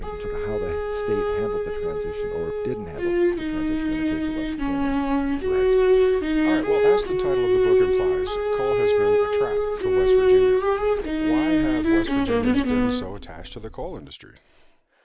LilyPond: \new Staff \with { instrumentName = "viola" } { \time 4/4 \tempo 4 = 147 gis'1~ | gis'2.~ gis'16 f'8.~ | f'16 dis'2. cis'8.~ | cis'4~ cis'16 fis'2 dis'8.~ |
dis'16 gis'4 fis'2~ fis'8.~ | fis'16 gis'2.~ gis'8. | fis'2 g'8 gis'8 dis'4~ | dis'4 e'8 cis'8 ais8 b16 cis'16 b4 | }